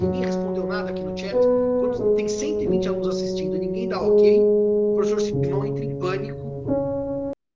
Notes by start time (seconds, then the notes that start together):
0.00 F#3
1.32 B3
1.98 G#3
2.67 F#3
4.00 G#3
5.32 C#3
6.67 C#4